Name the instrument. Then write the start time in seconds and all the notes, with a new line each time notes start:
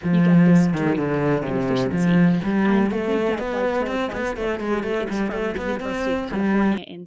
cello
0.03 F3
0.73 D#3
0.97 D3
1.42 C3
1.92 F3
2.43 G3
2.90 A3
3.38 B3
3.86 C4
4.12 B3
4.36 A3
4.59 G#3
4.83 A3
5.09 G3
5.31 A3
5.56 B3
5.80 C4
6.32 G3